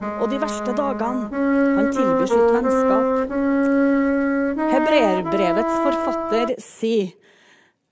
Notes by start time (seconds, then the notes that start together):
0.00 G#3
1.30 C#4
1.94 C4
2.28 A#3
2.61 C4
3.28 C#4
4.55 D#4
5.24 E4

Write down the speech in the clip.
og de verste dagene. Han tilbyr sitt vennskap. Hebreerbrevets forfatter sier